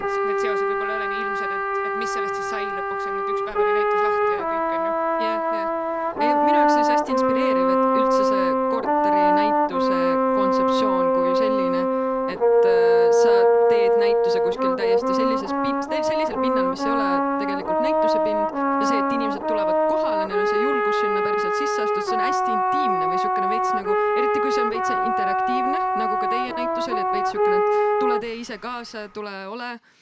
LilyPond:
\new Staff \with { instrumentName = "trombone" } { \time 4/4 \tempo 4 = 68 g'1 | gis'4 e'2 d'4 | c'2 d'4 c'4~ | c'2 ais2~ |
ais8 c'16 ais16 c'8 cis'8 dis'8 c'8 cis'4 | dis'4 cis'4 dis'4 gis'4~ | gis'4 fis'2 gis'4 | fis'2 e'8 fis'8 gis'4 | }